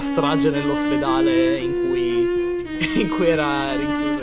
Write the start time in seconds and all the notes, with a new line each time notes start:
0.00 C#4
0.53 D4
1.05 E4
1.60 F4
2.65 D#4
3.67 D4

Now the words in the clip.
strage nell'ospedale in cui, in cui era rinchiusa